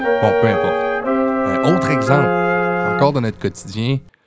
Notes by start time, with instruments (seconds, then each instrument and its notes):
0.00 tuba A#3, trombone A#4, horn C#5, trumpet G5
0.53 trombone G#4
1.02 tuba C4, trombone G4, horn C5, trumpet E5
2.06 tuba F3, trombone G#4, trumpet F5